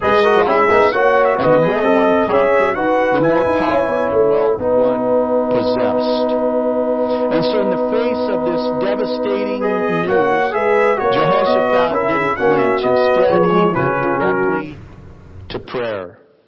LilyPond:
<<
  \new Staff \with { instrumentName = "trumpet" } { \time 4/4 \tempo 4 = 131 dis''4 e''4 fis''8. e''16 dis''4~ | dis''4 e''4 fis''4 gis''4~ | gis''4 fis''2.~ | fis''1~ |
fis''1~ | fis''4 dis''4 fis''4 e''4 | cis''4 dis''4 e''4 fis''8 e''8 | dis''4 cis''4 b'4 ais'4 | }
  \new Staff \with { instrumentName = "horn" } { \time 4/4 b'8 ais'8 gis'4 cis''4 b'4 | dis''4 cis''4 b'2 | cis''2 b'2~ | b'1~ |
b'1~ | b'2 cis''4 b'4 | cis''4. b'8 ais'8 gis'8 fis'4~ | fis'4 gis'4 fis'8 f'8 fis'4 | }
  \new Staff \with { instrumentName = "trombone" } { \time 4/4 gis'8 fis'8 e'8 dis'8 fis'4. gis'8 | a'4 gis'4 fis'4 e'4~ | e'2 dis'2~ | dis'1~ |
dis'1~ | dis'4 gis'4 fis'4 gis'4 | fis'2 e'4 cis'4 | b4. gis8 cis'2 | }
  \new Staff \with { instrumentName = "tuba" } { \time 4/4 gis4 cis'8 b8 ais4 b4 | c'4 cis'4 dis'4 e'8 dis'8 | cis'8 b8 a4 b2~ | b1~ |
b1~ | b2 ais4 gis4 | ais4 b4 cis'4 ais4 | b4 f4 cis4 fis4 | }
>>